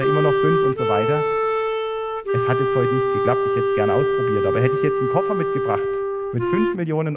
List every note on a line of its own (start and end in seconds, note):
0.00 0.74 G4
0.74 2.24 A4
2.25 6.37 G4
6.37 6.75 F4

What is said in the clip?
er immer noch 5 und so weiter. Es hat jetzt heute nicht geklappt, ich hätte es gerne ausprobiert, aber hätte ich jetzt einen Koffer mitgebracht mit 5 Millionen